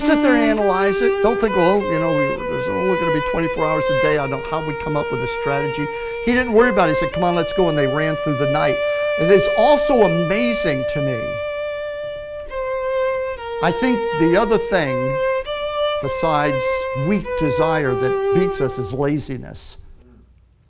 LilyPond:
\new Staff \with { instrumentName = "violin" } { \time 4/4 \tempo 4 = 101 d'4 g'4. b'8 c''4 | b'2 c''4 ais'4~ | ais'2. c''4 | d''1~ |
d''1~ | d''4 c''4. ais'4.~ | ais'4 c''4 d''4 c''4~ | c''4 b'4 g'2 | }